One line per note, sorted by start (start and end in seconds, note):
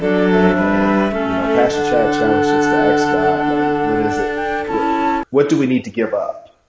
0.00 0.57 F#3
0.00 1.11 D4
0.00 0.57 A4
0.00 0.28 D5
0.31 1.71 E5
0.57 1.11 G3
0.57 1.13 B4
1.11 1.68 A3
1.11 1.68 C#4
1.11 5.23 A4
1.68 4.09 D3
1.68 4.67 D4
1.68 4.36 F#5
4.09 4.65 D4
4.36 4.64 G5
4.67 5.23 C#4
4.67 5.23 E4
4.67 5.23 A5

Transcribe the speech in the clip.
and, you know, Pastor Chad challenged us to ask God, like, what is it what, what do we need to give up?